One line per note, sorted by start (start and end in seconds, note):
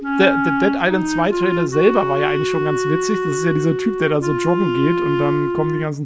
0.00 0.83 C#4
0.85 1.27 D#4
1.28 1.69 F4
1.69 4.19 F#4
4.19 5.86 F4